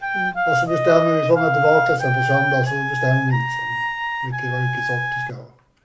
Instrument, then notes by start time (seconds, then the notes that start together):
clarinet
0.00 G5
0.34 F5
0.66 D#5
1.34 F5
1.99 G5
2.65 G#5
3.30 A#5
4.31 G#5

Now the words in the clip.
Mm. Och så bestämmer vi, kommer jag tillbaka sen på söndag så bestämmer vi liksom vilken, vilken sort du ska ha.